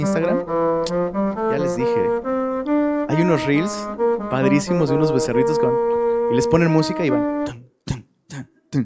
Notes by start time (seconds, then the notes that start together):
0.01 G3
0.20 F3
0.47 E3
0.87 F3
1.13 G3
1.35 A3
1.56 F3
1.77 A#3
2.23 C4
2.65 D4
3.08 D#4
3.53 G#3
3.97 A#3
4.18 G#3
4.40 G3
4.66 F3
4.85 D#3
5.31 A#3
6.63 D#4
7.06 D4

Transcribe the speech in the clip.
Instagram? Ya les dije. Hay unos reels padrísimos de unos becerritos que van y les ponen música y van